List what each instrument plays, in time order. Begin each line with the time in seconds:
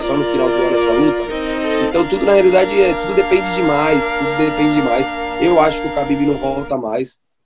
0.00 cello A#3, viola F4, violin A#4 D5
1.28 cello C4, viola D#4, violin D#5
1.62 violin A4
1.91 cello A#3, viola D4, violin A#4 F5